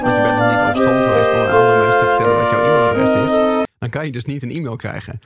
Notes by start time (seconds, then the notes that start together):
0.00 B3 D4 D5 G5
0.39 F5
0.74 C4 G4 C5 D#5
1.11 A#3
1.46 A3 F4 F5
2.21 A#3 A#4 D5
2.93 C4 D#4 D#5
3.30 A4